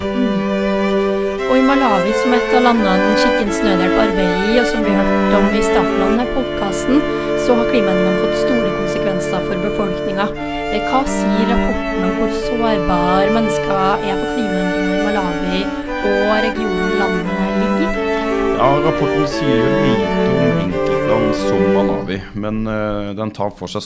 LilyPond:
<<
  \new Staff \with { instrumentName = "violin" } { \time 4/4 \tempo 4 = 87 d''2 e''4 fis''4 | g''4 e''4 fis''4 e''4~ | e''4 d''2.~ | d''2. f''4 |
e''2 d''2 | fis''2. g''4 | fis''4 e''2 d''4 | cis''4 d''4 c''4 b'4 | }
  \new Staff \with { instrumentName = "violin" } { \time 4/4 b'2 c''2 | b'4 a'2 b'4 | a'8 g'8 f'2.~ | f'2. a'4 |
ais'4 a'2.~ | a'2. b'4 | fis'4 b'4 a'8 g'8 f'8 g'8 | a'2 g'8 fis'8 g'4 | }
  \new Staff \with { instrumentName = "viola" } { \time 4/4 g'2. a'4 | d'4 e'4 d'2 | cis'4 a2.~ | a2. d'4~ |
d'4 cis'4 d'2~ | d'1~ | d'2 cis'4 d'4 | e'4 a4 d'2 | }
  \new Staff \with { instrumentName = "cello" } { \time 4/4 g2 c'4 a4 | b4 cis'4 d'4 g4 | a4 d2.~ | d1 |
g4 a4 d2~ | d4 d'4 cis'4 b4 | a4 g4 a4 ais4 | a8 g8 fis8 e8 d4 g4 | }
>>